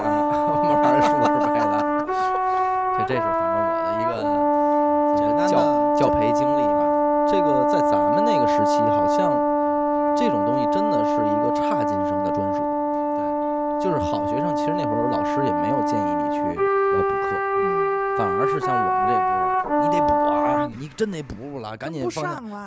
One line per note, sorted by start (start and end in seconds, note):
0.00 2.06 D4
2.06 3.10 F#4
3.13 4.16 E4
4.17 16.56 D4
16.56 18.61 G4
18.61 19.65 F#4
19.67 20.71 D4